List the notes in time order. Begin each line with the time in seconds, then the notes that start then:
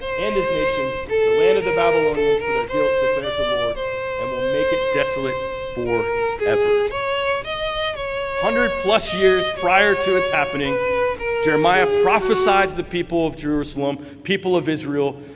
0.00 C5
1.09 A4
1.60 A#4
2.15 A4
2.40 A#4
2.68 C5
3.22 D5
3.75 C5
5.85 A#4
6.39 G#4
6.90 C#5
7.44 D#5
7.95 C#5
9.06 D#5
9.56 C#5
10.63 B4
11.19 A#4
11.73 G#4
12.20 F#4